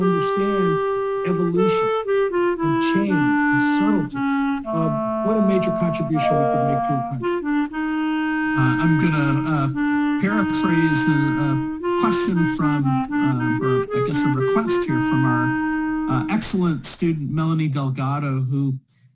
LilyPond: \new Staff \with { instrumentName = "clarinet" } { \time 4/4 \tempo 4 = 117 g'2. a'4 | g'8 f'8 e'4 d'2 | cis'4 a2. | ais2 f'8 d'8 dis'4~ |
dis'2. d'4 | dis'2. f'4 | dis'8 d'8 c'8 d'8 dis'8 g'8 gis'8 d'8 | g'8 f'8 dis'2. | }